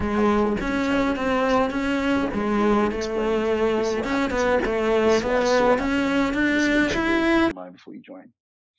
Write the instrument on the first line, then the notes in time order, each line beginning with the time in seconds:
cello
0.00 G#3
0.60 C#4
1.15 C4
1.70 C#4
2.33 G#3
2.91 A3
4.04 C#4
4.30 B3
4.65 A3
5.22 B3
5.78 C#4
6.33 D4
6.93 E4